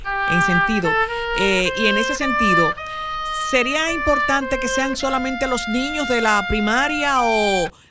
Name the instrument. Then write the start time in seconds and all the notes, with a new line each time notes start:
oboe
0.04 G4
0.83 A4
1.07 A#4
1.63 C5
2.19 D5
2.76 D#5
3.86 D5
4.40 C5
4.99 F5
7.14 G5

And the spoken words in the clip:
en sentido, y en ese sentido, ¿sería importante que sean solamente los niños de la primaria o